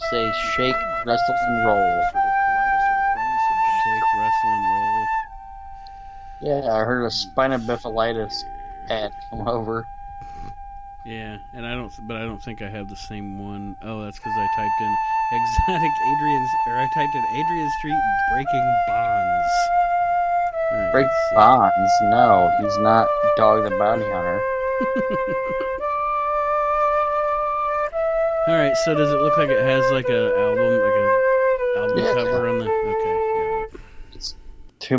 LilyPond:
\new Staff \with { instrumentName = "flute" } { \time 4/4 \tempo 4 = 57 e''4 f''4 g''4 a''4~ | a''4 g''2.~ | g''1~ | g''4. a''2~ a''8~ |
a''4 g''8 f''2 e''8~ | e''8 f''4 d''4 c''4.~ | c''8 d''2 e''4 d''8 | c''8 b'8 c''4 b'4 a'4 | }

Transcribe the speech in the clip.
say shake, wrestle, and roll. Ulcerative colitis or Crohn's symptoms. Shake, wrestle, and roll. Yeah, I heard a spina bifida ad come over. Yeah, and I don't, but I don't think I have the same one. Oh, that's because I typed in exotic Adrian's, or I typed in Adrian Street breaking bonds. All right, Break bonds. No, he's not Dog the Bounty Hunter. All right, so does it look like it has like a album, like a album Yeah. cover on the? Okay, got it. Two